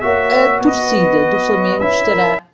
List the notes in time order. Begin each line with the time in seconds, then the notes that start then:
0.00 A#3 F#4 C#5 E5
0.59 B3 B4
0.66 D#5
1.79 C#4 E4 E5
2.08 A#4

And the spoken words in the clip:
a torcida do Flamengo estará